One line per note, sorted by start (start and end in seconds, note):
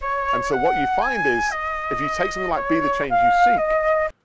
0.01 0.52 C#5
0.52 1.01 F#5
1.01 1.50 G#5
1.50 2.53 D#5
2.54 3.05 C#5
3.09 3.57 F5
3.57 4.08 D#5